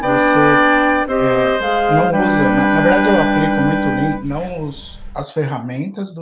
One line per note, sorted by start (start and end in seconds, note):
0.00 1.05 B3
0.00 1.08 D4
0.00 1.07 D5
0.00 1.07 G5
1.06 1.59 C4
1.06 1.60 G4
1.06 2.13 C5
1.06 1.60 D#5
1.59 2.10 G#3
1.59 2.12 G#4
1.59 2.12 F5
2.10 4.21 G3
2.10 4.22 D4
2.10 4.24 B4
2.10 4.22 G5